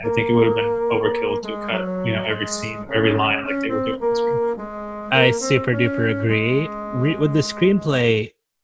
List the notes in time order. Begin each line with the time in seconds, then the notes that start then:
0.02 A#3
1.42 G#3
1.71 F#3
2.27 G#3
2.87 C#3
3.43 C#4
3.68 C4
4.00 A#3
4.56 G#3
5.13 A#3
5.39 C4
5.71 C#4
6.28 G#3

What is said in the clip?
I think it would have been overkill to cut, you know, every scene, every line like they were doing in the screenplay. I super duper agree. Re- with the screenplay,